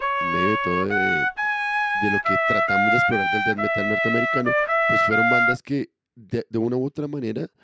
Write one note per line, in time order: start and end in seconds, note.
0.00 0.88 C#5
0.89 1.33 F#5
1.36 2.24 G#5
2.24 2.68 E5
2.68 3.11 F5
3.11 3.55 G5
3.57 4.44 E5
4.44 4.66 D5
4.67 5.10 E5
5.10 5.55 F5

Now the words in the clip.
en medio de todo de, de lo que tratamos de explorar del death metal norteamericano, pues fueron bandas que de, de una u otra manera